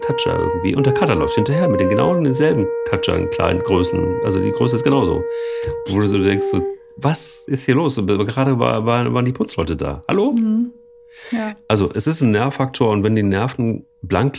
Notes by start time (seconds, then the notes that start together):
0.00 A#4
0.75 G#4
1.12 A#4
1.50 C5
2.25 A#4
6.03 G4
6.76 A#4